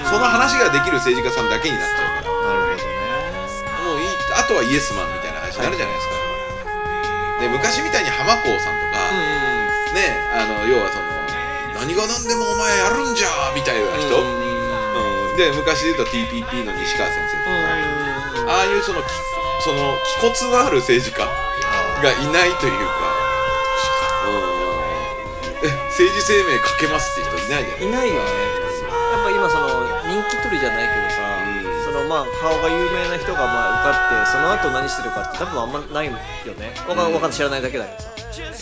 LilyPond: \new Staff \with { instrumentName = "oboe" } { \time 4/4 \tempo 4 = 54 f'4 ais'8 gis'8 ais'8 c''8 cis''4~ | cis''4 c''4 gis'2~ | gis'2. ais'4 | c''2. gis'4~ |
gis'8 ais'8 c''2 cis''4 | c''2. cis''4~ | cis''4 b'4 ais'4 gis'4~ | gis'8 ais'8 b'4 fis'2 | }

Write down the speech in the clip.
その話ができる政治家さんだけになっちゃうかなるほどね。らもういいあとはイエスマンみたいな話になるじゃないですか。で昔みたいに浜子さんとか、うんうんねあの要はその何が何でもお前やるんじゃみたいな人、うんうんうん。で昔で言うと TPP の西川先生とか、ああいうそのきその気骨のある政治家がいないというか。うんえ政治生命かけますっていう人いないじゃないいないよね。やっぱ今その人気取りじゃないけどさ、うん。そのまあ顔が有名な人がまあ受かってその後何してるかって多分あんまないよね。わかわかん知らないだけだけどさ。